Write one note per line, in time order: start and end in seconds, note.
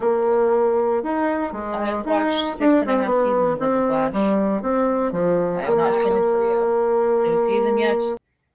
0.00 1.03 A#3
1.03 1.52 D#4
1.52 2.03 G#3
2.04 2.55 D#4
2.59 2.85 D4
2.85 3.05 C4
3.05 3.56 B3
3.59 4.10 C4
4.12 4.62 G3
4.62 5.11 C4
5.11 5.63 F3
5.66 8.17 A#3